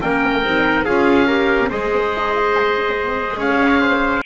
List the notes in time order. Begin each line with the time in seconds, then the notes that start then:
0.00 A#3 C#4 A#4 G5
0.43 C4 D#4
0.84 C#4 F4 G#4 F5
1.26 G4 A#4
1.69 G#3 G#4 C5 D#5
3.36 C#4 C#5 F5
3.80 C5